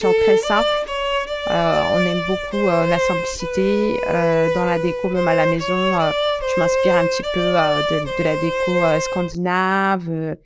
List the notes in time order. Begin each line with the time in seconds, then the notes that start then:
0.01 A4
0.42 D5
0.87 C#5
1.26 D5
2.51 C5
3.39 B4
5.14 C5
5.59 C#5
5.99 D5
6.40 C5
7.23 D5
8.05 C5